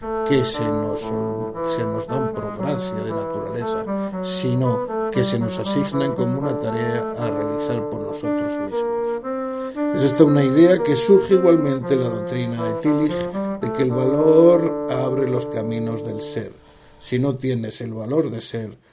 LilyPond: \new Staff \with { instrumentName = "bassoon" } { \time 4/4 \tempo 4 = 117 a4 d4 a,4 e4 | a8 gis8 fis4 e4 a8 g8 | fis4 b8 a8 g8 fis8 g8 e8 | fis8 d8 a4 d2 |
d'4 ais4 c'4 d'4 | c'4 ais4 c'4 f4~ | f8 e8 d8 f8 g8 a8 d4~ | d1 | }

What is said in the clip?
que se nos, se nos dan por gracia de naturaleza, sino que se nos asignan como una tarea a realizar por nosotros mismos. Es esta una idea que surge igualmente en la doctrina de Tillich de que el valor abre los caminos del ser. Si no tienes el valor de ser,